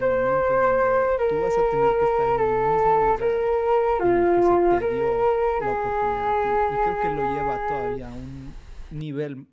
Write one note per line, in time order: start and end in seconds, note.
0.00 1.18 C5
1.18 2.37 A#4
2.37 3.17 A4
3.20 3.99 A#4
3.99 4.79 F4
4.80 5.60 A#4
5.60 8.00 G#4